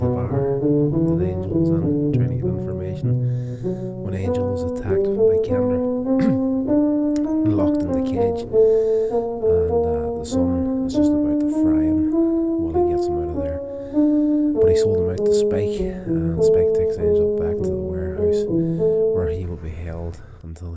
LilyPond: \new Staff \with { instrumentName = "tuba" } { \time 4/4 \tempo 4 = 99 b,8 cis8 d8 e8 fis8 e8 d8 b,8 | fis4 b,4 fis4 b4 | g8 a8 b4 c'4 d'4 | dis'8 d'8 c'8 ais8 a4 ais8 a8 |
ais4 c'4 d'4 dis'4 | e'4 f'4 cis'4 d'4 | a4 gis4 fis8 e8 a4 | gis4 fis4 gis8 e8 a4 | }